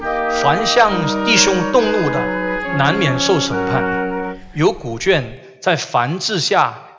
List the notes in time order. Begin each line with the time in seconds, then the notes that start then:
0.00 D#3 A#3 G4 D#5
0.87 G3 D#4 A#4
1.34 C#5
1.74 G#3 G#4 B4
2.15 F#3
2.62 F3 C#4 C#5
3.50 F#3 F#4 A#4